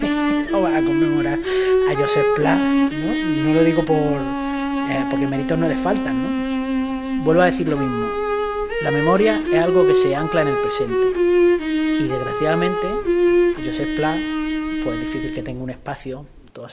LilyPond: \new Staff \with { instrumentName = "viola" } { \time 4/4 \tempo 4 = 124 d'4 e'2 fis'4 | gis'4 cis'4 dis'2 | cis'2. c'4~ | c'1 |
gis'2 ais'4 dis'8 f'8 | fis'4 gis'4. fis'8 f'4 | dis'4 gis'2 f'4 | dis'1 | }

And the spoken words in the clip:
no va a conmemorar a Josep Pla, ¿no? No lo digo por eh, porque méritos no le faltan, ¿no? Vuelvo a decir lo mismo. La memoria es algo que se ancla en el presente. Y desgraciadamente, Josep Pla, pues es difícil que tenga un espacio, todos